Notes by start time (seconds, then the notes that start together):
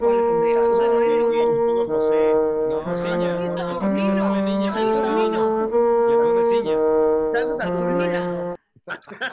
0.00 A#3
1.86 D#3
2.84 F3
3.80 G3
4.72 A3
5.71 A#3
6.63 D#3
7.62 F3